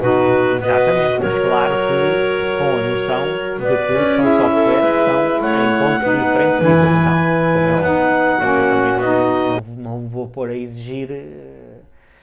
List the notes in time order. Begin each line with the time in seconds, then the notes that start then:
0.00 B2 D#4 F#4 B4
0.59 B3 F#4 B4 D#5
1.20 F#3 A#4 C#5
3.59 B3 B4 D5
3.93 C#4
4.19 E4 G#4 E5
4.53 A4
4.80 G#3 B4
5.41 A3 C#5 F#5
6.01 B3 D#4 B4
6.59 E3 E4 G#5
7.80 B3 D#4 F#5
8.37 A#3 C#4 F#4
8.97 B3 D#4 D#5